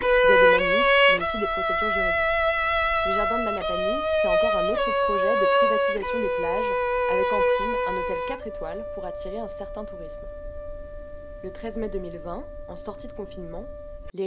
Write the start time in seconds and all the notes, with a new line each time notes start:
0.01 B4
0.58 C#5
1.20 E5
3.60 D#5
4.76 C#5
6.01 B4
8.39 D5